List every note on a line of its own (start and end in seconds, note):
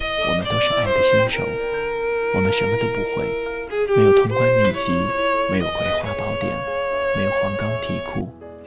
0.00 0.42 D#5
0.44 0.85 D5
0.85 1.28 C5
1.31 3.68 A#4
3.70 3.88 G#4
3.88 4.30 G4
4.30 4.73 C5
4.73 5.60 C#5
5.60 6.03 D#5
6.05 8.20 C#5